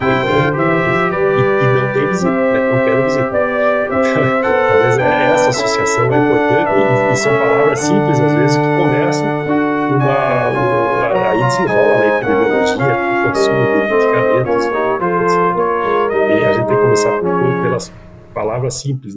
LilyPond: <<
  \new Staff \with { instrumentName = "trumpet" } { \time 4/4 \tempo 4 = 108 g''4 e''4 d''2 | e''2 d''4 e''4 | fis''4 g''4 e''4 fis''4 | e''2 fis''2~ |
fis''2 gis''2 | ais''4 gis''4 fis''4 f''4 | dis''2 cis''4 c''4 | cis''4 dis''4 c''4 cis''4 | }
  \new Staff \with { instrumentName = "horn" } { \time 4/4 c''2 b'2 | c''2 d''4 c''4~ | c''4 b'4 a'2 | b'4 a'2.~ |
a'2 d''4 cis''4~ | cis''4 c''4 ais'4 f'4 | ais'4 c''4 f'8 g'8 a'4 | ais'2 gis'2 | }
  \new Staff \with { instrumentName = "trombone" } { \time 4/4 e'8 f'8 g'2.~ | g'1 | a'4 d'4 e'4 d'4~ | d'4 cis'4 d'2~ |
d'4 fis'2 f'4 | fis'8 f'8 dis'4 cis'8 dis'8 cis'4~ | cis'4 c'4 cis'8 dis'8 f'4~ | f'4 dis'2 cis'4 | }
  \new Staff \with { instrumentName = "tuba" } { \time 4/4 c8 d8 e8 f8 g2 | c'2 b4 c'4 | b8 a8 b4 cis'4 d'4 | g4 a4 d2~ |
d4 d'4 cis'8 b8 cis'4 | fis4 gis4 ais8 c'8 cis'4 | g4 a4 ais4 f4 | ais8 gis8 g4 gis4 f4 | }
>>